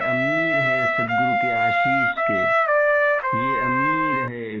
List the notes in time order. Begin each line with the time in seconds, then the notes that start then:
0.00 E5
1.08 F5
2.16 E5
2.67 D5
3.22 C5